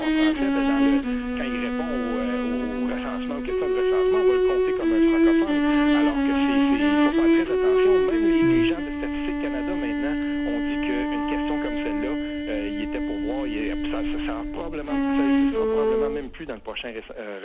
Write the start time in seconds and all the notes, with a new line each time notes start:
0.00 D#4
0.36 C#4
1.03 B3
3.47 F#4
4.81 E4
5.47 D4
6.13 C#4
6.79 D4
7.12 E4
7.46 F#4
8.10 E4
8.76 D4
14.88 C#4
15.52 A3